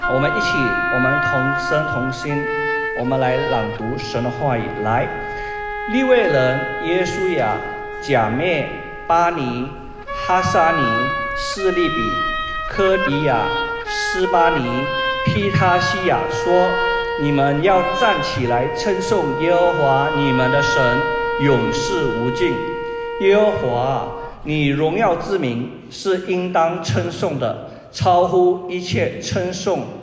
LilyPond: \new Staff \with { instrumentName = "oboe" } { \time 4/4 \tempo 4 = 79 f'2. a'4 | ais'4 gis'2.~ | gis'1~ | gis'4~ gis'16 cis''2 dis''8.~ |
dis''8. cis''16 c''16 ais'4 gis'8 ais'8 c''8.~ | c''16 cis''4 ais'2 c''8.~ | c''16 ais'2.~ ais'8.~ | ais'1 | }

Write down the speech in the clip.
我们一起，我们同声同心，我们来朗读神的话语。来，利未人耶稣亚、贾灭、巴尼、哈沙尼、示利比、科迪亚、斯巴尼、皮塔西亚说：“你们要站起来称颂耶和华你们的神，永世无尽。耶和华，你荣耀之名是应当称颂的，超乎一切称颂